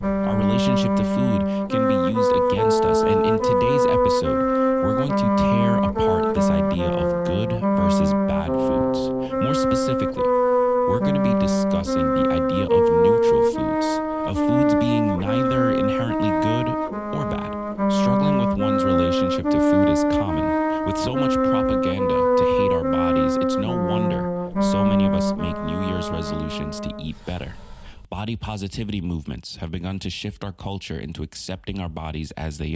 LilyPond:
\new Staff \with { instrumentName = "bassoon" } { \time 4/4 \tempo 4 = 71 g2 c'8 b8 a4 | b4 c'4 g4 a8 g8 | f4 g4 c4 c'4 | b4 g4 c'4 ais4 |
dis'4 d'4 c'4 dis'4 | gis4 g4 c'4 d'4 | dis'4 c'4 b4 c'4 | f4 g4 gis2 | }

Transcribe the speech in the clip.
Our relationship to food can be used against us. And in today's episode, we're going to tear apart this idea of good versus bad foods. More specifically, we're going to be discussing the idea of neutral foods, of foods being neither inherently good or bad. Struggling with one's relationship to food is common. With so much propaganda to hate our bodies, it's no wonder so many of us make New Year's resolutions to eat better. Body positivity movements have begun to shift our culture into accepting our bodies as they